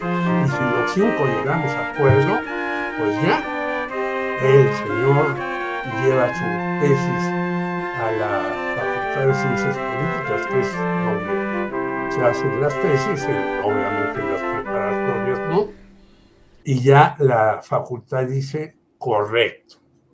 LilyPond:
<<
  \new Staff \with { instrumentName = "trumpet" } { \time 4/4 \tempo 4 = 123 c''4 d''4 dis''4 f''4 | g''4 gis''4 g''2 | dis''2 f''4 g''4~ | g''8 gis''4 a''2~ a''8~ |
a''2 g''4 f''4 | e''4 f''8 e''8 d''2 | c''2 e''4 g''4 | f''4 e''4 d''2 | }
  \new Staff \with { instrumentName = "trumpet" } { \time 4/4 gis'8 g'8 f'4 g'8 dis'8 ais'4~ | ais'2~ ais'8 c''8 d''4 | c''2~ c''8 gis'8 cis''4 | c''1~ |
c''4 d''2 c''8 b'8 | c''2. b'4 | g'2 c''4 g'4 | a'4 g'8 a'8 b'2 | }
  \new Staff \with { instrumentName = "saxophone" } { \time 4/4 f'8 dis'8 d'4 dis'8 gis'8 d'4 | dis'4 f'4 dis'4 d'4 | g'4 gis'4 f'2 | e'4 f'2.~ |
f'2 g'2~ | g'4 f'8 g'8 a'4 g'8 f'8 | e'2 g'4 d'4 | c'8 d'8 e'8 f'8 g'2 | }
  \new Staff \with { instrumentName = "cello" } { \time 4/4 f4 ais4 c'4 ais4 | dis'4 d'4 dis'4 b4 | c'4 gis4 cis'4 c'8 ais8 | c'4 f2. |
f'8 e'8 d'8 c'8 b8 a8 g4 | c'8 b8 a8 g8 f4 g4 | c2 c'4 b4 | a4 c'4 g2 | }
>>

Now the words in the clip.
Y si los cinco llegamos a acuerdo, pues ya, el señor lleva su tesis a la Facultad de Ciencias Políticas, que es donde se hacen las tesis, obviamente en las preparatorias, ¿no? Y ya la facultad dice, correcto,